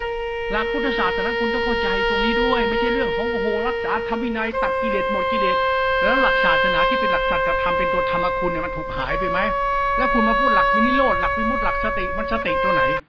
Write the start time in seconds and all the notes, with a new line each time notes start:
0.00 A#4
4.53 C5
9.07 C#5
12.46 C5